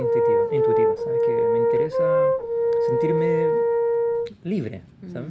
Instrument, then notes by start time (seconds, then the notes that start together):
horn
0.00 A#4
0.48 A4
0.97 A#4
1.91 C5
2.40 A#4